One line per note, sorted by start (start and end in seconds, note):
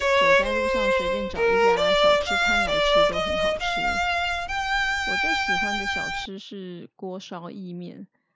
0.00 0.43 C#5
0.43 1.32 C5
1.35 1.77 A#4
1.77 2.21 D5
2.26 2.67 F5
2.67 3.12 D5
3.12 3.57 D#5
3.60 4.48 F5
4.48 6.26 G5